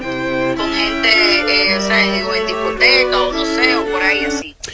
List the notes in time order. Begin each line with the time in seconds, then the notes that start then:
0.00 C3 E4 C5 G5
0.56 C#4 E5 A5
0.83 G5
1.11 D4 F4 F5
1.36 A4 D5
1.66 G3 A#4 E5
2.21 A3 A4 C#5
2.49 G4
2.75 B3 F#4 B4 D5
3.30 C#4 E4 A4 E5
3.85 D4 F#5
4.16 C#4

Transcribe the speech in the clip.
con gente, eh, o sea, digo, en discoteca o no sé, o por ahí así.